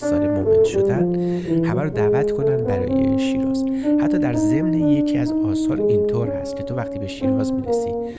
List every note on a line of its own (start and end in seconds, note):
0.01 0.44 D4
0.44 0.68 A3
0.73 0.94 G3
0.94 1.42 F3
1.46 1.70 E3
1.70 1.92 F#3
1.92 2.40 G#3
2.40 2.64 A3
2.65 2.87 B3
2.87 3.83 C4
3.83 4.31 D4
4.33 4.80 D#4
4.80 5.25 D4
5.25 5.73 D#4
5.77 6.23 G#3
6.23 7.19 C#4
7.21 7.66 C4
7.66 8.14 A#3